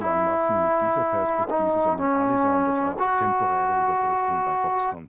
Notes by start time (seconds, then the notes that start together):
0.00 E4
1.49 D#4
1.98 C#4
2.98 F#4